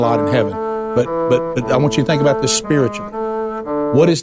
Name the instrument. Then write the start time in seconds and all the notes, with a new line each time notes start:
bassoon
0.00 D3
0.50 A3
1.03 E3
1.58 A2
2.07 A3
2.63 G#3
3.11 A3
3.63 D3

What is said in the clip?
lot in heaven, but but but I want you to think about this spiritually. What is